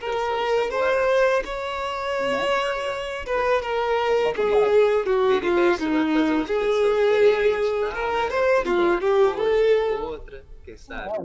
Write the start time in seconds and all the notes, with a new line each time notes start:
0.00 A#4
0.70 C5
1.45 C#5
3.26 B4
3.62 A#4
4.36 G#4
5.06 F#4
5.42 F4
5.78 D#4
6.47 G#4
7.95 A#4
8.30 C5
8.65 F4
9.01 G4
9.36 A4